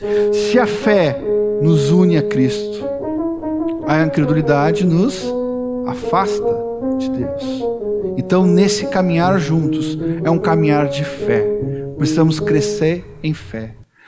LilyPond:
\new Staff \with { instrumentName = "tuba" } { \time 4/4 \tempo 4 = 150 gis2 cis'4 gis4~ | gis2. cis'8 dis'8 | e'8 dis'8 e'8 dis'8 cis'8 b8 ais8 gis8 | fis4 b2 ais8 gis8 |
ais4 c'4 cis'8 c'8 ais8 gis8 | fis4 gis4 cis'4 cis4 | dis4 e8 fis8 gis4 cis'4 | gis4 cis4 dis4 gis4 | }